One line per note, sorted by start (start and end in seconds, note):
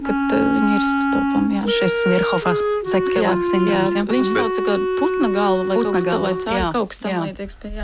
0.00 1.62 C#4
1.63 2.42 A#4
2.42 2.82 G#4
2.82 3.23 F#4
3.24 4.05 F4
4.06 6.48 F#4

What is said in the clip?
Tad uh, viņi ir sastopami. Jā. Šis Virhofa Zekela sindroms. Jā. Jā. Viņš sauc kā putna galva vai putna kaut kas tāds, vai kaut kas tam līdzīgs.